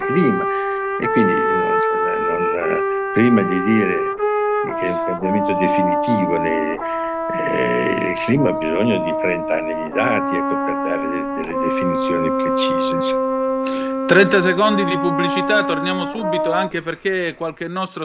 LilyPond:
\new Staff \with { instrumentName = "trombone" } { \time 4/4 \tempo 4 = 115 g'2 a'2~ | a'4 g'2. | gis'4 e'4 d'2~ | d'4 e'2. |
dis'2. cis'4~ | cis'2 c'2~ | c'1 | cis'2. dis'4 | }